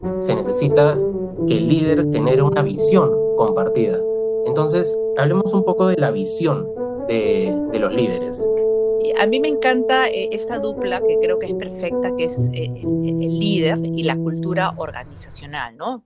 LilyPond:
\new Staff \with { instrumentName = "tuba" } { \time 4/4 \tempo 4 = 131 fis4 b8 a8 g8 fis8 e4 | d4 g4 a2~ | a1~ | a2~ a8. b8 cis'8 a16~ |
a16 d'8 cis'8 b4 a4.~ a16~ | a2. cis'8 b8 | a4 fis4 b4 b,4 | e1 | }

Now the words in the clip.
se necesita que el líder genere una visión compartida. Entonces, hablemos un poco de la visión de, de los líderes. A mí me encanta eh, esta dupla que creo que es perfecta, que es eh, el, el, líder y la cultura organizacional, ¿no?